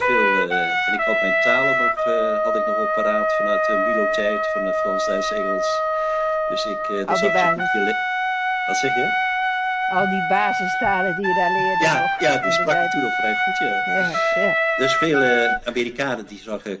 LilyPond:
\new Staff \with { instrumentName = "trumpet" } { \time 4/4 \tempo 4 = 123 b'4 fis''4 e''2 | dis''1~ | dis''1~ | dis''2~ dis''8 e''4 fis''8~ |
fis''1~ | fis''2. a''4~ | a''8 g''8 fis''8 e''8 fis''2~ | fis''4 e''2 fis''4 | }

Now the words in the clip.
veel, en ik had mijn talen nog, had ik nog op paraat vanuit de Mulo-tijd, van Frans, Duits, Engels. Dus ik, Al die basis. Wat zeg je? Al die basistalen die je daar leerde. Ja, nog, ja die sprak ik toen nog vrij goed, ja. ja, ja. Dus veel Amerikanen die zagen